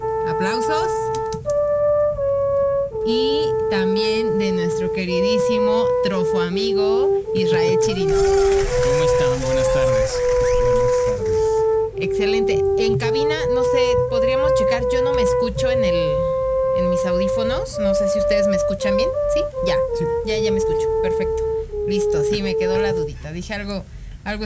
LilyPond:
\new Staff \with { instrumentName = "horn" } { \time 4/4 \tempo 4 = 83 a'2 d''4 cis''4 | a'2. b'4~ | b'8 a'8 g'4 a'4 g'4 | b'4 c''4 b'4. a'8~ |
a'8 g'4. a'8 b'4 c''8~ | c''8 b'4 c''2~ c''8~ | c''8 d''4. c''8 d''8 c''8 ais'8 | a'2 gis'4 a'4 | }